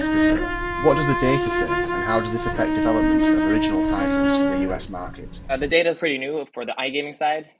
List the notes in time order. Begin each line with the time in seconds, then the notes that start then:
0.00 D#4
0.37 F4
2.55 D#4
3.96 C#4